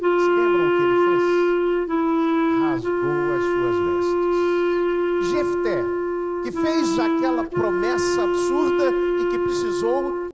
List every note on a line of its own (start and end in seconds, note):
0.00 1.87 F4
1.87 2.80 E4
2.81 6.52 F4
6.52 7.46 E4
7.51 10.31 F4